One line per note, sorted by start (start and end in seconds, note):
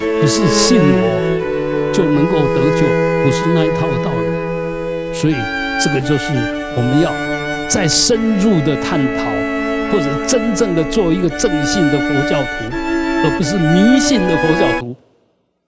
0.00 0.34 A3
0.00 0.70 E4
0.00 2.11 A4
0.00 1.39 C#5
0.34 0.69 G#3
0.69 1.04 F#3
0.69 2.12 F#4
1.06 1.42 E3
1.39 2.13 D3
1.39 5.27 B4
2.11 5.30 E3
2.11 6.00 E4
2.11 5.29 G#4
5.29 6.01 C#4
5.29 14.11 A4
5.29 6.00 G5
6.00 8.10 D4
6.00 6.71 D4
6.00 6.34 F#5
6.34 6.52 G5
6.54 8.13 F#5
6.71 8.11 D3
8.10 11.29 A3
8.10 11.27 C#4
8.10 11.29 E5
11.29 12.70 D4
11.29 12.70 F#5
12.70 13.42 C#4
12.70 13.41 E4
12.70 13.41 A5
13.41 14.44 D4
13.41 14.11 D4
13.41 14.12 F#5
14.11 14.81 B3
14.11 14.44 B4
14.11 14.81 G#5
14.44 14.80 E4
14.44 14.79 C#5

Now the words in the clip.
不是信我就能够得救，不是那一套道理。所以这个就是我们要再深入的探讨，或者真正的做一个正信的佛教徒，而不是迷信的佛教徒。